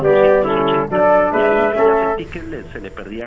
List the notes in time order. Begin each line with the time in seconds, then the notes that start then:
0.00 G3 B3 G4 D5
0.43 C#4 E4 A4
0.89 F#3 D4 A4 D5
1.30 G#3 B4 E5
1.73 A3 C#4 A4